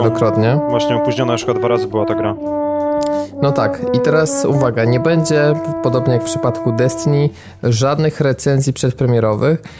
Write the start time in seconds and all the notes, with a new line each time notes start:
0.00 E4
0.46 D4
1.17 E4
1.42 F#4
1.89 E4
2.35 D4
3.30 C#4
3.76 B3
4.23 C#4
4.48 D4
4.73 E4